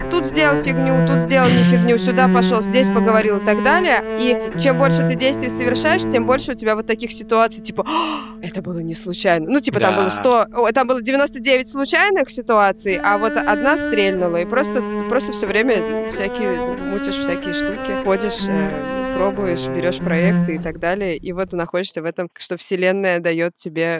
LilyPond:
\new Staff \with { instrumentName = "cello" } { \time 4/4 \tempo 4 = 93 c8 d8 e4 f4 fis4 | g4 gis4 a4 e4 | a,2 a2~ | a1~ |
a1 | d'2 gis2 | a4 b4 cis'4 d'8 c'8 | ais8 g8 c'4 c4 f4 | }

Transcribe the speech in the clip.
Тут сделал фигню, тут сделал не фигню, сюда пошел, здесь поговорил и так далее. И чем больше ты действий совершаешь, тем больше у тебя вот таких ситуаций, типа, «А, это было не случайно. Ну, типа, там было Да. 100, о, там было 99 случайных ситуаций, а вот одна стрельнула, и просто, просто все время всякие, мутишь всякие штуки, ходишь, э, пробуешь, берешь проекты и так далее, и вот находишься в этом, что вселенная дает тебе